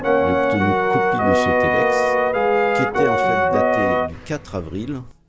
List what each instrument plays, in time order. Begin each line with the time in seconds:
0.00 tuba A#3, trombone C#4, horn C#5, trumpet F#5
0.59 tuba F#3, trombone F#4, horn A#4
1.18 tuba B3, horn B4, trumpet D#5
1.77 tuba A#3
2.33 tuba G#3, trombone G#4, trumpet F5
2.93 tuba A#3, trombone F#4, horn C#5, trumpet F#5
3.22 tuba F#3
3.50 tuba B3, trumpet D#5
3.81 horn B4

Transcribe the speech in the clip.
J'ai obtenu copie de ce Telex, qui était en fait daté du 4 avril